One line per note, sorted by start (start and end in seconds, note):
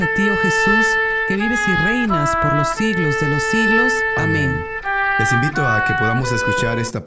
0.00 1.38 A4
1.38 2.07 G#4
2.08 2.75 E4
2.75 4.82 A4
4.83 5.52 G4
5.53 6.22 F#4
6.22 6.91 B4